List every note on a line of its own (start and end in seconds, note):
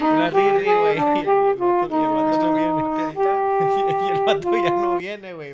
0.00 0.31 D#4
0.31 0.62 G4
0.63 0.94 G#4
0.94 1.24 D4
1.24 1.55 G4
1.56 1.87 F4
1.87 3.12 D#4
3.14 4.39 G4
4.39 5.00 F4